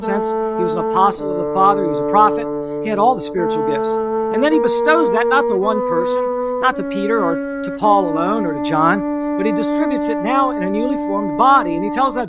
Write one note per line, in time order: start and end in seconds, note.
0.00 1.11 A3
1.16 3.35 D3
3.35 4.46 A3
4.48 5.59 A#3
5.59 6.69 B3
6.69 7.80 C#4
7.80 12.25 D4